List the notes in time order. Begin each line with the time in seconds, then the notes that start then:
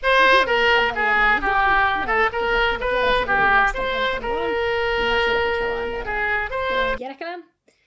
0.02 C5
0.46 A#4
0.95 G#4
1.41 G4
2.06 A4
2.32 A#4
2.80 B4
3.27 G4
3.74 C5
4.22 A#4
6.05 G#4
6.50 C5